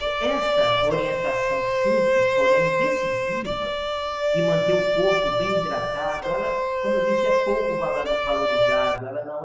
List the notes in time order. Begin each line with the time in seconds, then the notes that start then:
0.00 D5
0.90 C5
3.44 D5
6.22 C5
8.05 D5